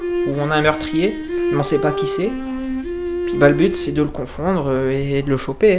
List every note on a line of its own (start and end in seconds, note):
0.00 0.31 F4
0.35 1.28 D#4
1.28 1.60 F4
1.60 2.22 G4
2.22 2.83 C4
2.83 4.08 F4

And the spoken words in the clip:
où on a un meurtrier, mais on sait pas qui c'est. Puis bah, le but c'est de le confondre euh, et de le choper.